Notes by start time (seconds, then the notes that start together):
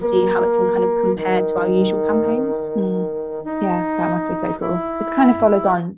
0.00 A#3
1.15 D#3
3.44 D#4
4.60 E4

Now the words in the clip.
see how it can kind of compare to our usual campaigns mm. yeah that must be so cool this kind of follows on